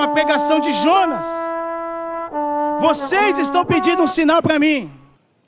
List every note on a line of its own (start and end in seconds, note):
0.00 0.92 D4
0.94 2.31 E4
2.31 2.97 D4
2.97 3.09 C#4
3.14 3.20 B3
3.20 3.66 C#4
3.71 4.16 F#4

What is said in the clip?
a pregação de Jonas. Vocês estão pedindo um sinal para mim,